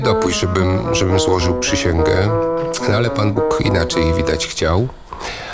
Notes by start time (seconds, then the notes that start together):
0.00 A3
0.29 G#3
0.57 F#3
0.82 E3
1.08 D#3
1.37 B2
1.65 C#3
1.96 D#3
2.24 E3
2.76 B2
3.04 C#3
3.34 D#3
3.61 B2
3.90 E3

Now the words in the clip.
dopuść, żebym, żebym złożył przysięgę, no ale Pan Bóg inaczej widać chciał.